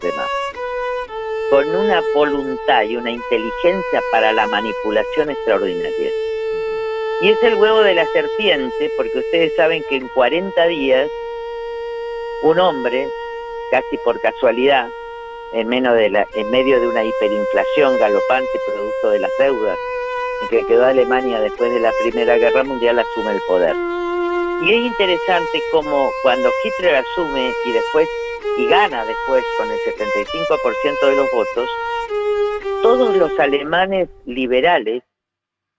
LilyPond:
\new Staff \with { instrumentName = "violin" } { \time 4/4 \tempo 4 = 57 cis''8 b'8 a'2 b'4~ | b'4 a'2.~ | a'4. ais'2~ ais'8~ | ais'2.~ ais'8 c''8~ |
c''2~ c''8 b'4 g'8~ | g'8 c''8 a'8 ais'4 f'4 ais'8~ | ais'8 c''4 ais'4. gis'8 ais'8~ | ais'8 c''16 d''16 c''4 ais'8 gis'8 g'4 | }